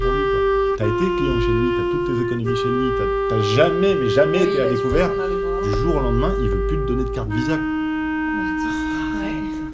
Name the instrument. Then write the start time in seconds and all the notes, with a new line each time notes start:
clarinet
0.00 G4
0.79 F4
2.43 G4
7.27 D#4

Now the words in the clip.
pour lui. quoi. T'as été client chez lui, t'as toutes tes économies chez lui, t'as jamais, mais jamais Ah oui, été à découvert. Du jour au lendemain, il veut plus te donner de carte Visa. quoi. Un artiste. Ah, Ouais.